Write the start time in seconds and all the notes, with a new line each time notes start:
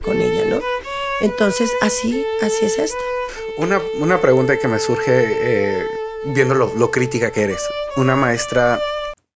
0.03 A4
0.60 B4
0.84 C#5
1.24 B4
2.11 A4
2.89 B4
3.34 A4
7.49 D5
7.89 C#5
8.35 D5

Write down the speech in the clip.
con ella, ¿no? Entonces, así, así es esto. Una, una pregunta que me surge, eh, viendo lo, crítica que eres, una maestra,